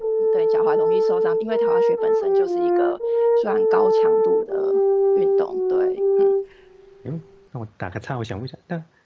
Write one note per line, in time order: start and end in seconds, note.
0.00 1.47 A4
1.47 1.97 A#4
1.97 2.21 A4
2.21 2.45 G4
2.45 2.95 F4
2.99 3.45 A#4
3.45 4.45 A4
4.48 5.48 G4
5.48 5.95 F#4
5.95 6.45 G4